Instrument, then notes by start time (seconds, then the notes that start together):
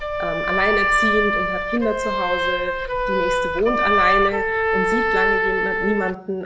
oboe
0.00 D5
1.80 C5
2.88 B4
3.65 D5
4.31 A4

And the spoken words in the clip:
ähm, alleinerziehend und hat Kinder zu Hause, die nächste wohnt alleine und sieht lange jemand, niemanden.